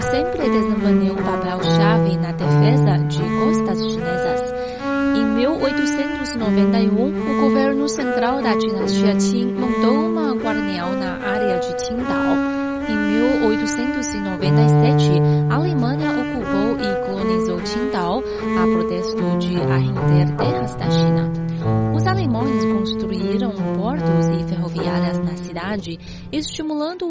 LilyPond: \new Staff \with { instrumentName = "double bass" } { \time 4/4 \tempo 4 = 75 b8 a8 g8 fis8 e4 d4 | a4 b4 cis'4 d'4 | g4 a4 b8 a8 g4 | a4 d'8 c'8 b4 cis'4 |
d'2 d2 | d'8 cis'8 b8 a8 gis4 a4 | f8 c8 d8 b,8 e4 a,4 | a4 g8 f8 e4 f4 | }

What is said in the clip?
sempre desempenhou um papel-chave na defesa de costas chinesas. Em 1891, o governo central da dinastia Qing montou uma guarnião na área de Qingdao. Em 1897, a Alemanha ocupou e colonizou Qingdao a protesto de arrender terras da China. Os alemães construíram portos e ferroviárias na cidade, estimulando